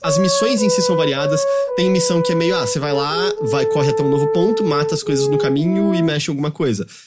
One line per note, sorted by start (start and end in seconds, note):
0.02 0.57 C#5
0.57 1.13 B4
1.14 1.67 C#5
1.67 2.79 B4
2.80 3.08 A4
3.10 3.35 G#4
3.35 5.02 A4
5.02 5.57 G#4
5.57 6.13 E4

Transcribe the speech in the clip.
As missões em si são variadas. Tem missão que é meio, ah, você vai lá, vai, corre até um novo ponto, mata as coisas no caminho e mexe em alguma coisa.